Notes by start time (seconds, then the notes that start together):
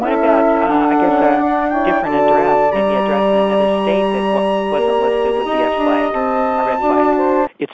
0.00 C#4 E4 A4 E5
0.67 D4 F#5
1.00 C#4
1.34 D4 D5
1.69 E4 C#5 G5
2.03 D3 F#4 D5 A5
2.69 G3 G4 A#5
4.76 A#3
5.43 D#4 D#5
5.77 D4
6.12 C4 A5
6.77 D4 F#4 D5
7.17 C5